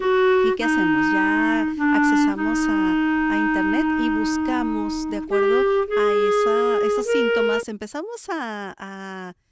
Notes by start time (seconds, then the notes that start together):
0.00 F#4
0.59 D#4
1.76 D4
2.34 D#4
5.28 G4
5.87 G#4
7.04 A#4